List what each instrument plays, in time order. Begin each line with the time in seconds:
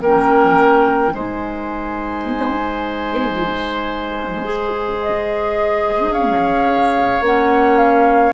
0.00 bassoon A#3, clarinet C#4, oboe A#4, flute G5
1.11 bassoon G#3, clarinet D#4, oboe C5, flute G#5
4.44 clarinet G#4
5.01 flute D#5
6.10 bassoon C#4, oboe C#5, flute F5
7.20 bassoon A#3, clarinet C#4, flute F#5
7.77 flute F5